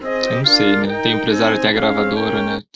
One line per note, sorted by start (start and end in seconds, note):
0.00 0.43 C4
0.00 0.23 G#4
0.00 0.45 C5
0.00 0.43 D#5
0.27 0.44 G4
0.43 0.88 D4
0.43 0.85 F4
0.43 1.29 A#4
0.43 0.86 F5
0.85 1.71 D#4
0.85 1.31 D#4
0.85 1.29 G5
1.29 1.74 C4
1.29 1.72 C5
1.29 1.72 G#5
1.74 1.93 C#4
1.74 2.59 C#4
1.74 2.14 G#4
1.74 2.15 F5
1.93 2.15 C4
2.14 2.58 A#3
2.14 2.57 A#4
2.14 2.58 G5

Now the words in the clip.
eu não sei, né? Tem empresário, tem a gravadora, né?